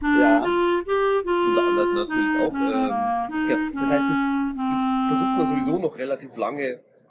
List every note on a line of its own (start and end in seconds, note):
0.01 0.41 D4
0.41 0.83 F4
0.85 1.24 G4
1.24 2.06 F4
2.07 2.48 D#4
2.50 2.70 C#4
2.70 2.88 C4
2.88 3.29 A#3
3.29 3.70 D#4
3.73 4.54 C#4
4.54 5.78 C4